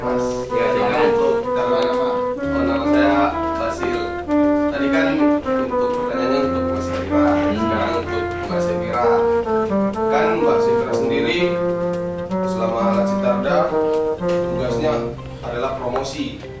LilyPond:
\new Staff \with { instrumentName = "bassoon" } { \time 4/4 \tempo 4 = 127 b,4 b4 ais4 b4~ | b4 cis'4 d'4 e'4 | f'4 d'4 cis'4 d'8 c'8 | b4 c'2 d'4 |
e'4 f'4 f4 ais4 | a8 g8 a4 ais4 ais,4 | f2 fis4 g4~ | g8 f8 dis4 f4 ais,4 | }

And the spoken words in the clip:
mas. Ya, silakan. kan untuk nama nama. Oh nama saya Basil. Tadi kan untuk pertanyaannya untuk Mas Adira. Hmm. Sekarang untuk Mbak Sevira. Kan Mbak Sevira sendiri selama Lacitarda tugasnya adalah promosi.